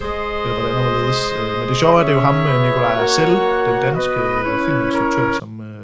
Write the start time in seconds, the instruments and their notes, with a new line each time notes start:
0.00 bassoon G#3, clarinet G#4, oboe C5, flute D#5
1.96 bassoon C#4, oboe C#5, flute E5
2.46 bassoon B3
2.95 bassoon A#3, clarinet F#4, flute F#5
3.93 bassoon B3, oboe B4, flute D#5
4.40 bassoon C#4, clarinet E4, flute C#5
4.93 oboe A#4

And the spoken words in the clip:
eller hvordan og hvorledes. Øh, Men det sjove er, at det er jo ham, øh, Nikolaj Arcel, den danske øh, filminstruktør, som,